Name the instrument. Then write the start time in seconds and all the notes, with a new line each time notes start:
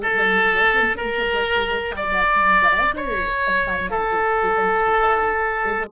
oboe
0.02 A4
0.97 A#4
1.96 D5
2.96 C#5
3.90 A4